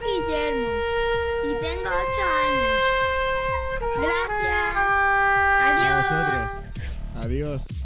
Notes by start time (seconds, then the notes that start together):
0.00 A#4
1.89 C5
3.81 A#4
4.28 G#4
4.74 G4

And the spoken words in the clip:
Guillermo. Y tengo ocho años. Gracias. Adiós. A vosotros. Adiós.